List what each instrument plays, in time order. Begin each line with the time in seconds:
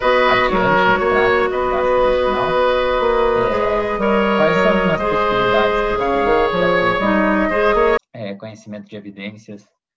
0.00 bassoon B3, clarinet F#4, oboe B4, flute D#5
0.48 bassoon F#3, oboe A#4, flute C#5
0.99 bassoon A#3, oboe C#5
1.50 bassoon B3, oboe B4, flute D#5
3.00 bassoon A#3
3.50 bassoon G#3, clarinet G#4
3.98 bassoon G3, clarinet A#4, oboe C#5
4.53 bassoon F#3
4.97 bassoon G#3, clarinet G#4, oboe C5
5.98 bassoon C#3, oboe C#5, flute F5
6.24 bassoon D#3
6.50 bassoon F3, flute C#5
6.99 bassoon G3, clarinet D#4, flute D#5
7.49 bassoon G#3, clarinet G#4, oboe C5
7.73 bassoon A#3, oboe C#5